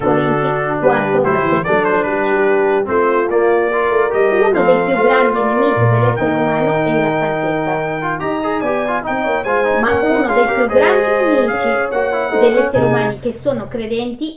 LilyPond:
<<
  \new Staff \with { instrumentName = "trumpet" } { \time 4/4 \tempo 4 = 146 a'2 b'4 c''4 | d''8 c''8 b'2 c''4 | d''2 dis''4 f''4~ | f''4 d''2 g''4~ |
g''1 | ais''4 gis''4 g''4 gis''4 | fis''4 f''4 dis''2 | f''4 fis''2 gis''4 | }
  \new Staff \with { instrumentName = "horn" } { \time 4/4 fis'2 g'2 | a'4 g'2 f'4~ | f'4 ais'2 a'4 | c''4 ais'2.~ |
ais'1 | dis''4 d''4 dis''8 cis''8 c''4 | ais'4 gis'8 ais'8 c''2 | cis''2 c''8 cis''8 gis'4 | }
  \new Staff \with { instrumentName = "trombone" } { \time 4/4 d'2. e'4 | d'2. c'4 | ais4 f'4 g'4 c'4 | f'2. dis'4~ |
dis'2.~ dis'8 f'8 | g'8 gis'8 g'8 f'8 dis'4 f'8 dis'8 | cis'8 dis'8 f'8 g'8 gis'2~ | gis'4 fis'8 e'8 dis'8 cis'8 dis'4 | }
  \new Staff \with { instrumentName = "tuba" } { \time 4/4 d2 g4 fis8 e8 | fis4 g2 a4 | ais4. a8 g4 f4 | a4 ais4 ais,4 dis4~ |
dis1 | dis'4 b4 c'8 ais8 gis4 | ais8 c'8 cis'4 gis2 | cis'4 ais4 a4 c4 | }
>>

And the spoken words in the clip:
Corinzi 4, versetto 16. Uno dei più grandi nemici dell'essere umano è la stanchezza. Ma uno dei più grandi nemici degli esseri umani che sono credenti